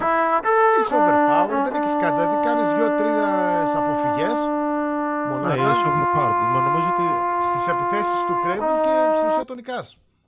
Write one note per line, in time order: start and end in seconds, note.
0.00 0.43 E4
0.44 0.86 A4
0.89 1.48 D4
1.48 1.70 C#4
1.71 5.57 D4
5.57 8.57 F4
8.60 9.43 D#4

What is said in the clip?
είσαι overpowered, δεν έχεις κάτι. Δηλαδή κάνεις δύο-τρει αποφυγές μονάχα ναι, είσαι overpowered. Μα νομίζω ότι, στις επιθέσεις του Craven και στην ουσία τον νικάς.